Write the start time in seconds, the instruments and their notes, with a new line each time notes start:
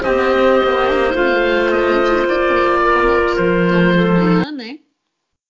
0.00 cello C4, clarinet G4 C5, oboe D#5
0.63 cello A#3
1.14 cello A3, clarinet F4, oboe F5
1.71 oboe D#5
2.25 cello A#3, oboe D5
2.83 clarinet A#4
3.36 cello F3, oboe C5
3.95 clarinet A4
4.17 clarinet D#4